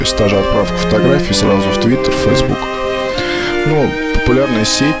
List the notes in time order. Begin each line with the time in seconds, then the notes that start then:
0.00 C4 G4 C5 D#5
0.31 D5
0.62 F3 G#4 D#5
0.96 F4
1.25 G3 D4 B4 D5
1.59 D#4
1.73 F4
1.88 C3 D#4 G4 C5
2.48 C4 G4 C5 D#5
3.13 D4 F4 F5
3.46 A#4
3.77 D#4 G5
4.37 C4 D#5 G#5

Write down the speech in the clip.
есть та же отправка фотографий сразу в Twitter, в Facebook. Ну, популярная сеть,